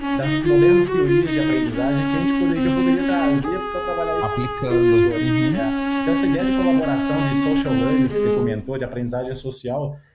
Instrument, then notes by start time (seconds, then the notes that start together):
viola
0.00 C#4
0.23 D#4
0.44 F4
0.87 F#4
1.07 F4
1.25 D#4
1.74 C#4
2.55 C4
2.97 C#4
3.43 G#4
4.70 F4
5.11 D#4
5.54 C#4
6.38 C4
6.82 C#4
7.64 C4
8.10 G#3